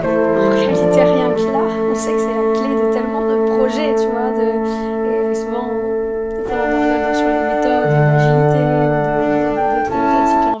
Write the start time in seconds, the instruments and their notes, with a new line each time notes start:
0.00 double bass A3, horn E4 A4, flute C5
0.33 double bass G3
0.68 double bass F3, horn D4, flute D5
1.33 double bass A3, horn C#4, flute E5
6.46 horn D4, double bass D4, flute F#5
7.84 double bass D3
9.19 double bass D4
9.55 flute G5
9.89 double bass C#4, horn E4, flute A5